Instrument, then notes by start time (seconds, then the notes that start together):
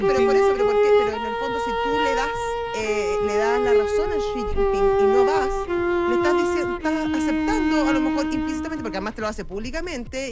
violin
0.00 G4
0.57 G#4
1.12 A#4
2.85 G#4
4.54 G4
5.67 F4
6.80 D#4